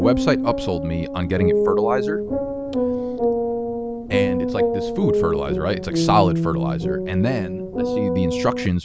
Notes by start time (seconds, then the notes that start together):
0.00 C4
0.43 C#4
1.36 G#3
2.29 C#4
2.73 B3
3.18 A#3
4.11 B3
4.55 A#3
5.00 G#3
5.48 F#3
5.89 E3
6.82 F#3
7.75 B3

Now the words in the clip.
website upsold me on getting it fertilizer. And it's like this food fertilizer, right? It's like solid fertilizer. And then I see the instructions